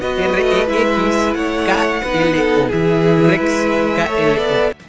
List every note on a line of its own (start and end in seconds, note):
0.00 0.34 B3
0.00 0.66 F#4
0.00 1.37 B4
0.00 0.68 D#5
0.35 0.68 A3
0.66 1.34 G#3
0.66 2.01 E4
0.66 1.34 E5
1.34 2.02 A3
1.34 2.01 C#5
1.34 2.68 F#5
2.01 2.71 B3
2.01 2.71 D#4
2.01 2.35 B4
2.36 2.67 A4
2.67 3.39 E3
2.67 4.05 E4
2.67 3.33 G#4
2.67 4.73 E5
3.33 4.06 G#3
3.33 4.01 B4
4.06 4.36 A3
4.06 4.73 A4
4.06 4.37 C#5
4.36 4.70 B3
4.36 4.70 D5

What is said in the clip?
R-E-X, K-L-O. Rex, K-L-O.